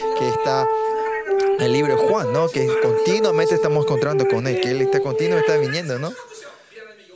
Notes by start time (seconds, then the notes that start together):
0.00 A4
1.26 G4
1.57 A4
2.21 B4
2.55 A4
4.09 G4
4.45 F#4
4.75 G4
5.08 A4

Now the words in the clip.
que está en el libro de Juan, ¿no? Que continuamente estamos encontrando con Él, que Él está continuamente viniendo, ¿no?